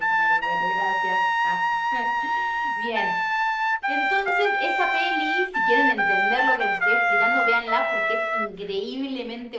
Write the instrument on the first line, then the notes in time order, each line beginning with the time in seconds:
trumpet
0.00 A5
0.41 A#5
2.94 A5
3.82 G5
4.25 F5
4.44 G5
5.53 A5
5.97 G5
6.37 A5
6.59 G5
6.80 F5
7.67 E5